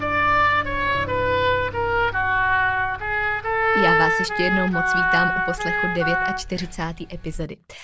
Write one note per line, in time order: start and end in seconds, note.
0.00 0.64 D5
0.64 1.07 C#5
1.07 1.71 B4
1.73 2.12 A#4
2.12 2.98 F#4
3.00 3.43 G#4
3.43 4.28 A4
4.28 4.71 G#4
4.72 5.57 F#4
5.57 5.99 G#4
5.99 6.41 F#4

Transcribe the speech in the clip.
Já vás ještě jednou moc vítám u poslechu 49. epizody.